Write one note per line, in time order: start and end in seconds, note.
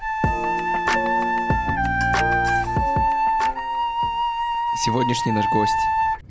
0.00 1.76 A5
1.76 2.64 G5
2.64 3.53 A5
3.54 5.27 A#5
5.27 6.16 A5